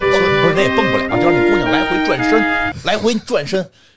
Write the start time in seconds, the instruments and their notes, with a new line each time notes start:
0.00 tuba G3, viola G4, oboe B4, trumpet D5
0.54 tuba C4, oboe C5, trumpet D#5
1.08 tuba D4, viola F4, oboe A#4, trumpet F5
1.62 tuba D#4, viola D#4, trumpet G5
2.17 oboe G#4, trumpet F5